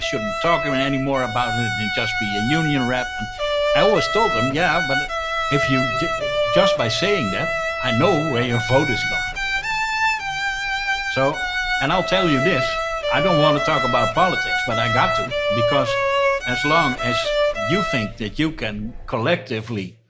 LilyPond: \new Staff \with { instrumentName = "violin" } { \time 4/4 \tempo 4 = 106 e''2 fis''2~ | fis''2 d''4 e''4 | fis''4 e''2 d''4 | e''2. fis''4~ |
fis''8 g''8 a''4 g''2 | fis''4 e''2 d''4 | e''4 fis''4 e''4 d''4 | cis''4 fis''4 e''8 d''8 e''4 | }